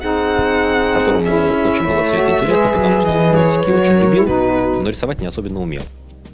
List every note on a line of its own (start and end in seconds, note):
0.00 1.24 C4
0.00 1.21 D#4
0.00 1.82 G#4
0.00 1.21 F#5
1.24 1.84 C#4
1.24 2.13 E4
1.24 3.04 E5
1.82 2.43 A3
1.82 2.43 C#5
2.13 2.43 F#4
2.43 2.73 G#3
2.43 3.65 G#4
2.43 3.95 B4
2.74 3.02 F#3
3.02 3.63 E3
3.02 3.35 D#5
3.35 4.26 C#5
3.65 4.23 F#3
3.65 4.10 F#4
3.95 4.25 A#4
4.14 4.27 E4
4.23 4.84 B2
4.23 4.87 D#4
4.23 4.86 F#4
4.23 4.87 B4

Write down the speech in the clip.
которому очень было все это интересно, потому что он мультики очень любил, но рисовать не особенно умел.